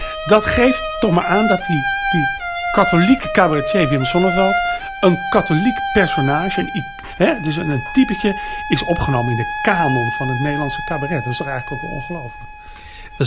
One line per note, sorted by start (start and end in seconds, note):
0.00 1.18 D#5
1.20 1.60 F5
1.60 2.39 G5
2.39 3.19 F5
3.21 4.00 D#5
4.00 4.79 F5
4.79 7.19 G5
7.21 13.20 G#5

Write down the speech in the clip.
Dat geeft toch maar aan dat die, die katholieke cabaretier Wim Sonneveld, een katholiek personage, een, hè, dus een, een typetje, is opgenomen in de kanon van het Nederlandse cabaret. Dat is toch eigenlijk ook wel ongelooflijk. Dat